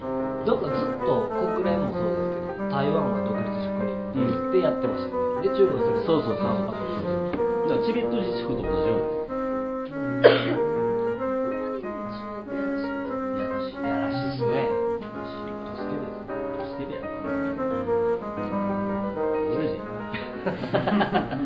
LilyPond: \new Staff \with { instrumentName = "bassoon" } { \time 4/4 \tempo 4 = 94 c4 c'8 b8 a8 g8 f4 | g2~ g8 c'4. | b8 c'8 ais8 gis8 g8 gis8 f8 ais8~ | ais8 ais,4 dis4 c'4 cis'8~ |
cis'8 ais4 c'4 gis4 cis'8~ | cis'8 c'4 cis'4 ais4 gis8~ | gis4. cis4. cis'8 c'8 | ais8 gis8 g4 dis4 gis4 | }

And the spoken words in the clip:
だからずっと国連もそうですけど台湾は独立した国ってやってましたよね、で中国はそれでそうそうそう反発するだからチベット自治区と同じようほん。まに中国やらしやらしいです。ね助ける助けるや。ん俺じ